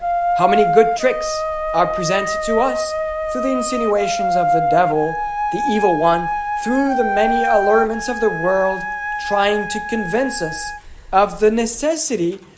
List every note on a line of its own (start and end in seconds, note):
0.00 0.98 F5
0.98 3.93 D#5
3.94 4.93 F5
4.93 6.88 G#5
6.88 7.86 G5
7.88 10.83 G#5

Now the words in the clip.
How many good tricks are presented to us through the insinuations of the devil, the evil one, through the many allurements of the world, trying to convince us of the necessity